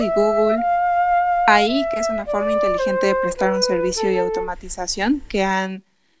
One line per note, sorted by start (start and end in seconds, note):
0.00 0.56 E5
0.56 1.67 F5
1.67 2.23 E5
2.26 2.78 D5
2.78 3.34 C5
3.37 3.93 B4
3.95 4.51 A4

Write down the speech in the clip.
y Google, ahí, que es una forma inteligente de prestar un servicio y automatización que han